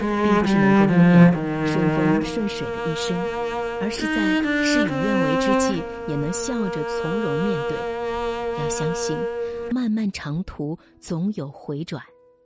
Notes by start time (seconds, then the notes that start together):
0.00 G#3
0.45 G3
0.89 F3
1.34 D#3
2.21 A#3
3.99 D#4
4.44 D4
4.89 C4
5.74 A#3